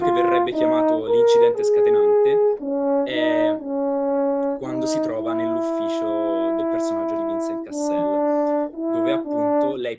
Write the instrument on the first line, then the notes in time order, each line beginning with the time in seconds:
horn
0.00 F4
0.52 D#4
1.06 A#4
1.54 G#4
2.60 C#4
3.09 D#4
3.58 C#4
4.63 D#4
5.14 E4
7.69 D4
8.73 E4
9.24 D4